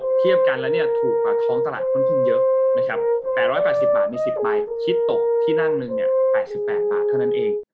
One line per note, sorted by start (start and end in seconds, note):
0.00 0.55 C5
0.55 1.73 A#4
1.76 2.93 C5
2.93 3.22 A#4
3.24 3.52 C5
3.52 4.11 D5
4.13 4.36 D#5
4.36 4.66 G#4
4.67 5.85 A#4
5.87 6.46 C5
6.47 7.63 G#4